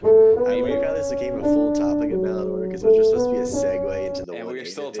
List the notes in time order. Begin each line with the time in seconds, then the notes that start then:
0.03 A3
0.35 B3
0.69 C#4
1.42 D4
2.10 F#3
2.83 A3
3.15 B3
3.52 C#4